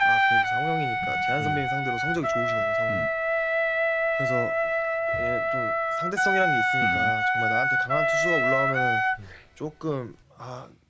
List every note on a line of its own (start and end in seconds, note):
0.00 0.44 G5
0.44 2.19 F#5
2.22 6.16 E5
6.16 7.89 F#5
7.89 8.74 E5
8.74 9.18 F#5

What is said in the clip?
아 그래도 상우 형이니까 재환 선배님 상대로 성적이 좋으시거든요. 상우 형이. 음. 그래서 왜냐면 좀 상대성이라는 게 있으니까 정말 나한테 강한 투수가 올라오면은 음. 조금 아